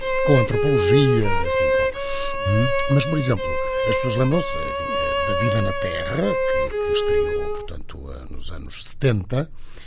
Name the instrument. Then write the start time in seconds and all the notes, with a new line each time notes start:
violin
0.00 C5
0.50 G#4
1.23 A#4
1.44 C5
1.93 C#5
3.36 C5
4.31 C#5
6.21 C5
6.71 G#4